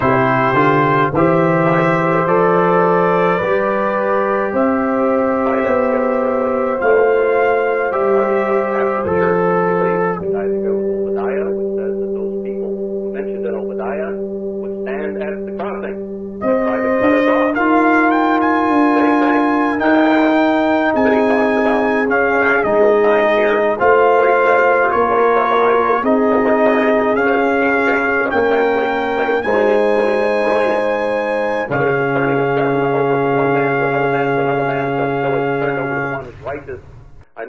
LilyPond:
<<
  \new Staff \with { instrumentName = "trumpet" } { \time 4/4 \tempo 4 = 53 c''4 e''4 d''2 | e''2 f''4 e''4 | d''1~ | d''2~ d''8 dis''4 f''8 |
g''16 gis''4~ gis''16 g''4 gis''4 f''8 | dis''4 f''4 cis''4 dis''4 | f''4 g''4 gis''2 | f''1 | }
  \new Staff \with { instrumentName = "horn" } { \time 4/4 g'4 c''2 b'4 | c''1~ | c''4 b'2.~ | b'2~ b'8 c''4 ais'8~ |
ais'2~ ais'8 gis'4.~ | gis'4 c''4 ais'4 gis'4~ | gis'4 ais'4 c''2 | gis'1 | }
  \new Staff \with { instrumentName = "trombone" } { \time 4/4 e'8 f'8 g'4 a'4 g'4~ | g'2 f'4 g'4 | a'4 g'2.~ | g'2.~ g'8 f'8~ |
f'4. dis'2 cis'8 | dis'4 f'2 dis'4 | cis'2 dis'2 | cis'1 | }
  \new Staff \with { instrumentName = "tuba" } { \time 4/4 c8 d8 e4 f4 g4 | c'4 b4 a4 g4 | f4 g2.~ | g2~ g8 c'8 d'8 dis'8~ |
dis'8 d'4 dis'4 c'4 cis'8 | gis4 a4 ais4 c'4 | cis'4 ais4 gis2 | cis1 | }
>>